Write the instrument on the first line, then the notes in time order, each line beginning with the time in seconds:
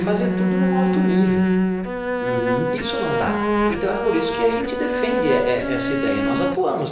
cello
0.00 F#3
1.84 B3
2.80 A#3
3.26 G#3
3.74 A#3
4.64 B3
5.62 C#4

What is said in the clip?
fazer tudo num alto nível. Uhum. Isso não dá. Então é por isso que a gente defende essa ideia, nós atuamos